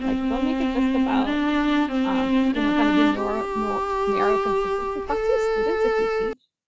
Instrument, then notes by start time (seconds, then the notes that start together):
viola
0.00 C4
1.26 D4
1.88 C4
2.55 D4
3.16 G4
5.08 A4